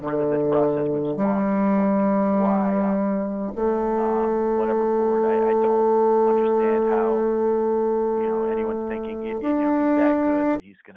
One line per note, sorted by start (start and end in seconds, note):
0.00 1.16 D3
1.16 3.51 G3
3.55 9.41 A3
9.41 10.58 D4